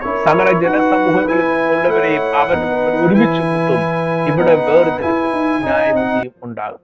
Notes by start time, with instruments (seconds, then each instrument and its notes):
0.00 tuba C#4, trombone E4, horn A#4, trumpet C#5
0.62 tuba D#4, trombone F#4, horn B4, trumpet F#5
1.26 tuba E4, trombone E4, trumpet G#5
1.87 tuba A3, horn C#5, trumpet F#5
2.50 tuba B3, trombone D#4, horn B4
3.11 tuba E3, trombone E4, trumpet G#5
4.37 tuba B3, trombone D#4, trumpet F#5
5.01 trombone E4, tuba E4, trumpet G#5
5.32 tuba D#4
5.61 tuba C#4, trombone D#4, horn D#5
5.93 tuba C4, trumpet F#5